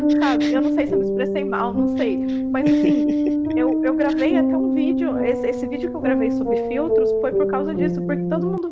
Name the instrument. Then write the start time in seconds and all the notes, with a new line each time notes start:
tuba
0.00 D4
0.88 G3
1.74 C4
2.59 D4
3.45 D#4
4.29 C4
5.14 B3
6.02 C4
6.45 A#3
6.87 A3
7.31 G3
7.75 F3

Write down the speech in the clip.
Sabe? Eu não sei se eu me expressei mal, não sei. Mas, assim, eu, eu gravei até um vídeo. Esse, esse vídeo que eu gravei sobre filtros foi por causa disso, porque todo mundo